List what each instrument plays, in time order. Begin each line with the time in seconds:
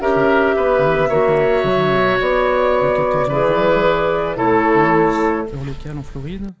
0.00 bassoon C#4, clarinet G4, oboe A#4, flute E5
0.56 bassoon B3, oboe B4
1.08 bassoon A#3, clarinet F#4, oboe C#5
1.64 bassoon F#3
2.20 bassoon B3, flute D5
3.28 bassoon E3, clarinet G#4, oboe B4
4.35 bassoon A3, clarinet E4, oboe A4, flute C#5